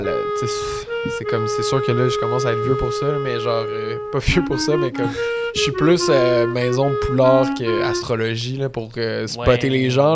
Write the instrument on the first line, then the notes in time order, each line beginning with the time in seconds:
clarinet
0.00 G#4
0.86 A#4
1.22 G#4
4.29 C#4
4.48 D#4
4.69 F4
4.90 C#4
5.13 A#4
5.54 G#4
5.72 F#4
5.97 F4
6.57 F#4
6.78 G#4
7.18 C#4
7.62 F4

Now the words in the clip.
la- c'est comme... C'est sûr que là, je commence à être vieux pour ça, mais genre... euh, pas vieux pour ça, mais comme... Je suis plus euh, maison de poulard qu'astrologie, là, pour euh, spotter Ouais, les gens,